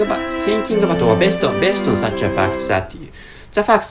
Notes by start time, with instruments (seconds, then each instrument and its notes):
0.00 viola C4, cello C4, violin E4 E5
0.69 cello F3, violin A4 D5
1.38 cello G3, viola B3, violin G4
1.77 violin F4
2.07 cello C3, viola G3, violin E4 C5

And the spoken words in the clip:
about thinking about or based on based on such a fact that the fact